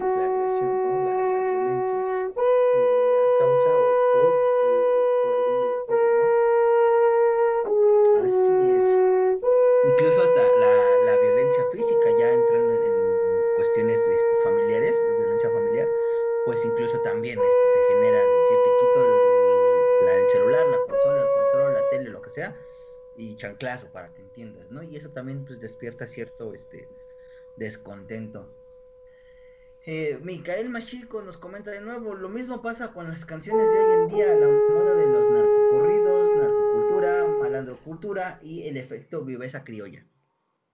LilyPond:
\new Staff \with { instrumentName = "horn" } { \time 4/4 \tempo 4 = 51 fis'2 b'2~ | b'4 ais'4. gis'8 fis'4 | b'2 ais'2~ | ais'2~ ais'8. b'4~ b'16~ |
b'4.~ b'16 cis''4 b'4~ b'16~ | b'1~ | b'1~ | b'8 a'8 gis'2. | }